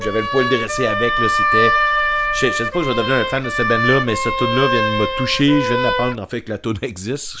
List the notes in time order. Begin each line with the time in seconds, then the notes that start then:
0.00 C#5
0.68 D5
2.72 C5
3.43 D5
4.06 C5
5.47 B4